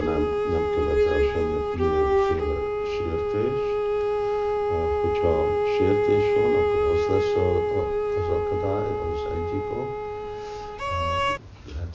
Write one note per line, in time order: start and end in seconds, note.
0.00 1.78 G#4
1.78 2.38 G4
2.38 10.78 G#4
10.78 11.37 C#5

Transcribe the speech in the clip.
nem, nem követel semmilyenféle sértést. Hogyha sértés van, akkor az lesz a, a, az akadály, az egyik ok lehet,